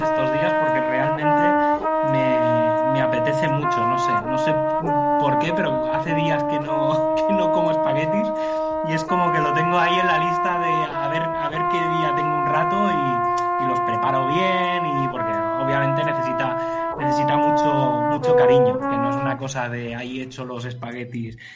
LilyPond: \new Staff \with { instrumentName = "trombone" } { \time 4/4 \tempo 4 = 99 dis'2 d'4 dis'4~ | dis'2 f'4 dis'4 | d'4 dis'4 d'4 dis'4~ | dis'2. f'4~ |
f'2 e'4 f'4~ | f'1~ | f'4 e'2. | d'2 b4 cis'4 | }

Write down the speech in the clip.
estos días porque realmente me, me apetece mucho, no sé, no sé por qué, pero hace días que no, que no como espaguetis y es como que lo tengo ahí en la lista de a ver, a ver qué día tengo un rato y, y los preparo bien y porque obviamente necesita, necesita mucho, mucho cariño, que no es una cosa de ahí hecho los espaguetis